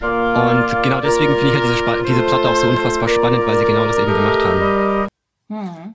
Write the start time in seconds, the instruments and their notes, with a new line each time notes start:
0.00 bassoon A#2, clarinet A#3, oboe F4, flute D5
1.02 bassoon A#3, clarinet F4, oboe A#4
2.03 bassoon A3, oboe C5, flute C5
3.04 bassoon A#3, oboe A#4, flute D5
4.05 bassoon A3, clarinet G4, flute D#5
4.58 bassoon G3